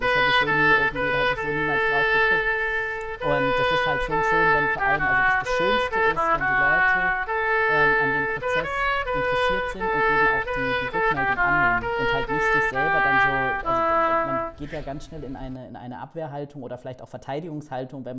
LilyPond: \new Staff \with { instrumentName = "oboe" } { \time 4/4 \tempo 4 = 132 b'4 a'4 b'4 a'4~ | a'2. b'4~ | b'4 a'4. g'8 fis'4 | b'4 a'8 e'8 fis'2 |
a'2~ a'8 b'8 cis''4 | b'4. a'4. b'4 | a'8 g'8 f'4 ais'4 a'4 | g'2 e'2 | }